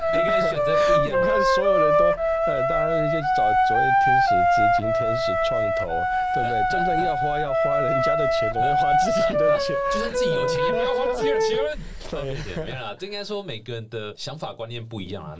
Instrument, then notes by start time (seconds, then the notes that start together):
flute
0.00 E5
0.55 D5
1.11 C5
1.61 D5
2.16 E5
3.21 F#5
3.74 G5
4.26 F5
4.80 E5
5.87 F#5
7.46 E5
8.53 F#5
9.05 E5
9.32 D5
9.56 C#5
10.12 B4
11.18 A4